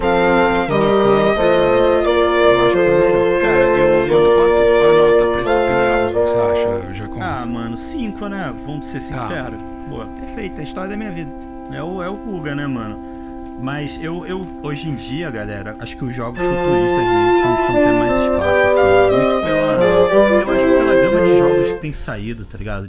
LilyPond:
<<
  \new Staff \with { instrumentName = "violin" } { \time 4/4 \tempo 4 = 88 f''4 dis''2 d''4 | c''2 d''2 | f''4 g''2.~ | g''1~ |
g''1~ | g''1 | a''2. g''8 f''8 | dis''4 d''4 c''2 | }
  \new Staff \with { instrumentName = "horn" } { \time 4/4 a'4 ais'4 c''4 ais'4 | a'4 c''4 ais'2 | c''4 d''4 c''2~ | c''1~ |
c''1~ | c''1~ | c''2 d''2~ | d''8 c''4 b'8 g'4 a'4 | }
  \new Staff \with { instrumentName = "viola" } { \time 4/4 c'4 g'4 f'2~ | f'1~ | f'2 e'2~ | e'1~ |
e'1~ | e'1 | f'2. g'4~ | g'8 dis'8 gis'8 g'16 f'16 e'4 f'4 | }
  \new Staff \with { instrumentName = "bassoon" } { \time 4/4 f4 g4 a4 ais4 | f4 a4 ais2 | a4 ais4 c'2~ | c'1~ |
c'1~ | c'1 | f4 f'8 e'8 d'8 c'8 b4 | c'8 gis8 f8 g8 c4 f4 | }
>>